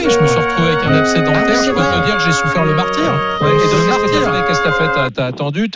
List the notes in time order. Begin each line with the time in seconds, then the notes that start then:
0.00 A#3 A#4 C#5 F#5
0.86 C4 G#4 D#5
1.69 C#4 C#5
1.76 F5
2.55 F#3 A#4 D#5
3.39 G#3 G#4 C5
4.22 C#4 C#5 F5
4.69 C5